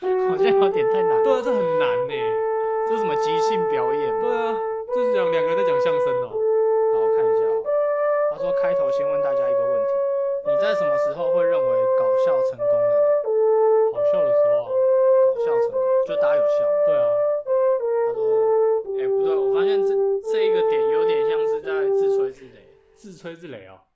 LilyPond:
\new Staff \with { instrumentName = "horn" } { \time 4/4 \tempo 4 = 86 fis'8 g'8 a'4 b'4 a'4~ | a'2. b'4~ | b'4 a'2 d''4 | cis''2. d''4 |
c''2 d''4 a'4 | d''4 c''4 ais'8 c''8 d''4~ | d''4 c''8 ais'8 a'4 g'4~ | g'4 a'2 g'4 | }